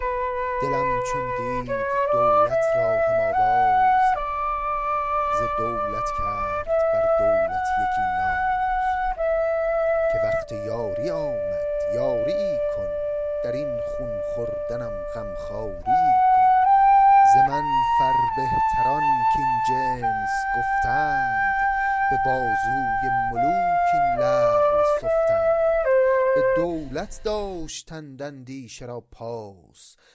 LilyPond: \new Staff \with { instrumentName = "flute" } { \time 4/4 \tempo 4 = 72 b'2 cis''8 d''8 e''4 | fis''4 d''2. | e''4 fis''2 e''4~ | e''8 d''2.~ d''8~ |
d''2. fis''4 | g''4 ais''4 a''2 | g''1 | f''4 d''4 e''4 c''4 | }